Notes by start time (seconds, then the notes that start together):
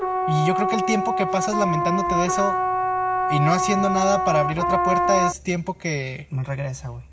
0.00 F#4
1.51 F4
2.26 F#4
4.59 F4